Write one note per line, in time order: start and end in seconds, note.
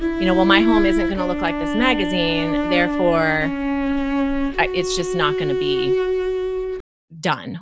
0.00 1.13 E4
1.16 3.39 D4
3.39 4.52 C#4
4.53 6.80 F#4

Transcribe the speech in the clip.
you know, well, my home isn't going to look like this magazine, therefore, it's just not going to be done